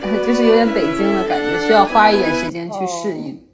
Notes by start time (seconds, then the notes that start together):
0.00 B3 F#4 B4 D5
0.62 C#4 E4 E5
0.96 A4
1.27 D4 F#5
1.86 B3 E4 B4 G#5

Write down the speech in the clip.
就是有点北京的感觉，需要花一点时间去适应。